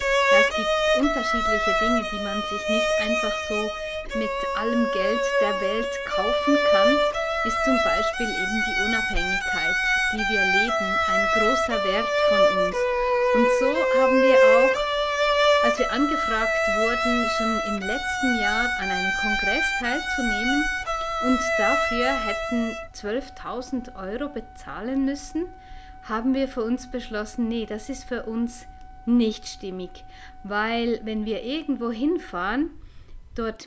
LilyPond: \new Staff \with { instrumentName = "violin" } { \time 4/4 \tempo 4 = 59 cis''8 dis''8 e''4 dis''2 | cis''2 d''4 e''4 | fis''4 g''16 fis''8. g''8 e''4 d''8~ | d''8 b'4 c''4 d''4 e''8~ |
e''4. fis''4 g''4 fis''8~ | fis''8 e''2 fis''4.~ | fis''1~ | fis''1 | }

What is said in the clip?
Ja, es gibt unterschiedliche Dinge, die man sich nicht einfach so mit allem Geld der Welt kaufen kann, ist zum Beispiel eben die Unabhängigkeit, die wir leben, ein großer Wert von uns. Und so haben wir auch, als wir angefragt wurden, schon im letzten Jahr an einem Kongress teilzunehmen und dafür hätten 12.000 Euro bezahlen müssen, haben wir für uns beschlossen, nee, das ist für uns nicht stimmig, weil wenn wir irgendwo hinfahren, dort